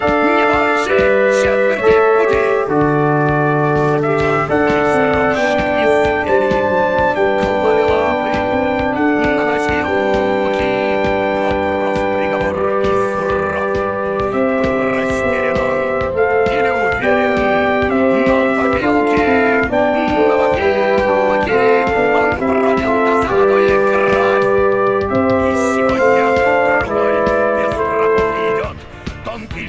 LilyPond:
<<
  \new Staff \with { instrumentName = "trumpet" } { \time 4/4 \tempo 4 = 67 f''4 e''2 d''4~ | d''8 e''8 fis''4 g''4 a''4 | g''2 fis''4 g''4~ | g''2 d''2 |
e''2 f''4 g''4 | e''4 f''4 g''2 | f''4 e''4 d''2 | e''4 f''4 d''4 c''4 | }
  \new Staff \with { instrumentName = "horn" } { \time 4/4 d''2 cis''4 a'4~ | a'4 d''2 c''4 | b'2 a'4 b'4~ | b'1 |
c''2. d''4 | c''8. b'16 a'4 d''8 c''8 b'4 | a'4 g'8 a'8 b'2 | c''8 b'16 c''4~ c''16 b'4 a'4 | }
  \new Staff \with { instrumentName = "trombone" } { \time 4/4 a'4 b'4 a'8 g'8 fis'4~ | fis'8 g'8 a'4 d'2~ | d'1~ | d'2 g'2~ |
g'2 a'4 g'4~ | g'4 f'8 e'8 d'4 e'8 d'8 | c'8 d'8 e'8 f'8 g'2~ | g'4 c'8 d'8 e'2 | }
  \new Staff \with { instrumentName = "tuba" } { \time 4/4 d'4 g4 a4 d4~ | d4 d'8 c'8 b8 a8 g8 fis8 | g8 a8 b8 c'8 d'4 g4~ | g1 |
c'4 b4 a4 b4 | c'4 d'8 c'8 b8 a8 g4 | a8 b8 c'4 g2 | c'4 a4 gis4 a4 | }
>>